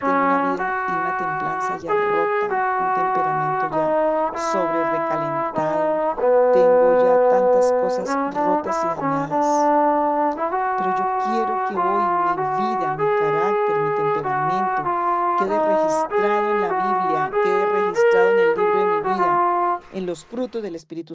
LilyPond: \new Staff \with { instrumentName = "trombone" } { \time 4/4 \tempo 4 = 97 cis'4 fis'2 gis'4 | fis'2 dis'4 e'4~ | e'4 dis'4 b2~ | b4 cis'8 d'8 e'8 cis'8 d'4~ |
d'8. e'16 fis'2 f'4 | fis'4 gis'2 fis'4 | f'4 dis'4 gis'4 fis'4 | gis'4 ais'4 gis'8. fis'16 f'4 | }